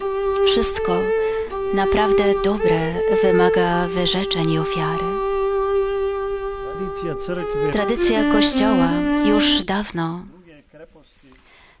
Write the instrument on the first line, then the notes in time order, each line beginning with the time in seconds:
viola
0.00 G4
0.74 A4
1.50 G4
2.59 A4
2.78 A#4
2.93 A4
3.71 G4
7.38 G#4
7.76 G4
7.96 F4
8.14 D4
8.52 C4
8.88 D4